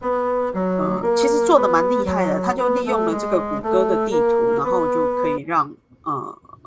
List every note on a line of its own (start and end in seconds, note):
0.01 0.53 B3
0.53 1.01 F#3
1.01 1.52 A#3
1.55 2.04 B3
2.04 2.56 F#3
2.57 2.83 B3
2.85 3.10 A3
3.10 3.62 G#3
3.62 4.10 A3
4.10 4.61 A#3
4.62 5.38 B3